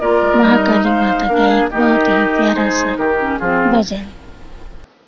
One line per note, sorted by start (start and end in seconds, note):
0.00 0.21 A#3
0.00 0.43 F4
0.00 0.84 A#4
0.00 0.42 D5
0.21 0.42 G#3
0.42 0.83 G3
0.42 1.28 D#4
0.42 0.83 D#5
0.83 1.25 G#3
0.83 1.26 C5
0.83 1.68 F5
1.27 1.70 A#3
1.27 1.71 D4
1.27 1.48 A#4
1.48 1.70 G#4
1.70 2.53 D#3
1.70 3.19 D#4
1.70 2.54 G4
1.70 2.54 D#5
2.53 2.95 G#3
2.53 2.97 G#4
2.53 2.96 C5
2.96 3.40 D#3
2.96 3.39 G4
2.96 3.37 A#4
3.19 3.40 C#4
3.37 3.83 F3
3.37 3.84 C4
3.37 3.81 F4
3.37 3.80 G#4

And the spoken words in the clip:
महाकाली माता का एक बहुत ही प्यारा सा भजन।